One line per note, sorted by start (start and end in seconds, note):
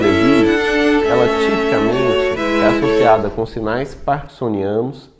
0.00 0.45 C#4
0.00 0.58 E4
0.00 2.34 A4
0.00 0.45 E5
0.45 1.01 D4
0.45 1.01 F#5
0.58 1.03 D4
1.03 2.38 A3
1.03 1.92 C#4
1.03 1.91 E5
1.91 2.36 F#4
1.91 2.36 C#5
2.34 2.81 G#3
2.34 3.25 E4
2.34 2.78 B4
2.34 2.81 E5
2.81 3.26 A3
2.81 3.26 A4
2.81 3.27 C#5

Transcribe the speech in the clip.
Levy, ela tipicamente é associada com sinais parkinsonianos